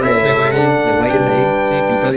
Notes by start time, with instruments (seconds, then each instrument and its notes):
0.00 tuba C#4, trombone E4, horn A4, trumpet E5
0.51 tuba D4, trombone D4, trumpet F#5
1.08 tuba G3, horn B4, trumpet G5